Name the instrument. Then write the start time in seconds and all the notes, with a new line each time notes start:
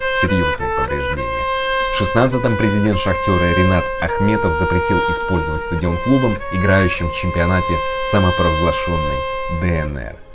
oboe
0.00 C5
0.27 B4
0.59 A4
0.88 B4
1.16 C5
2.30 B4
2.91 C5
4.07 A#4
5.82 C5
6.39 C#5
6.97 C5